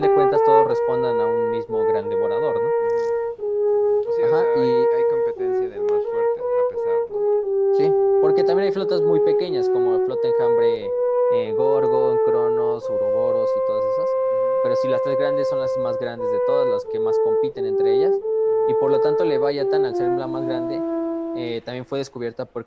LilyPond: \new Staff \with { instrumentName = "horn" } { \time 4/4 \tempo 4 = 89 g'8 a'8 ais'4. a'8 ais'4~ | ais'4 gis'4 ais'2 | fis'8 gis'8 ais'8 b'8 ais'8 gis'8 g'4~ | g'4 gis'4 fis'4 ais'4 |
b'4 a'2 c''4~ | c''1 | b'4 a'4 g'4 a'4~ | a'4 g'8 f'8 e'2 | }